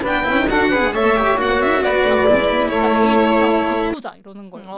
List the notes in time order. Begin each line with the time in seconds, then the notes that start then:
0.00 B3 D4 B4
0.06 G5
0.23 C#4 E4
0.49 D4 F#4 A4 F#5
0.68 G#4 B4
0.93 A3 A4 C#5 E5
1.16 G4
1.35 A#3 F#4 F#5
1.61 E5
1.81 B3 B4 D5
2.03 A3
2.26 G#3 E4
2.69 A3 A4 C#5